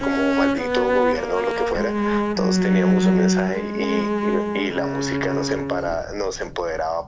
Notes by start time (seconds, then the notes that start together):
0.00 C#4
0.57 B3
1.16 A#3
1.76 G#3
2.35 F#3
3.52 G#3
4.70 C#3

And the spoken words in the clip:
como maldito gobierno o lo que fuera, todos teníamos un mensaje y, y, la música nos, empara, nos empoderaba